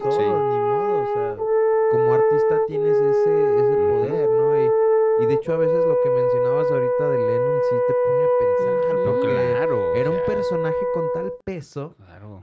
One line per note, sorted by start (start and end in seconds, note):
0.00 1.36 G#4
1.37 2.71 A4
2.71 4.07 G#4
4.08 5.45 A4
5.45 11.40 B4